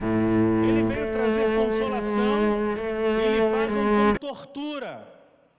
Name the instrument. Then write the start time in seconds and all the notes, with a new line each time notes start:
cello
0.00 A2
0.94 A3
1.86 G#3
2.77 A3
3.68 G#3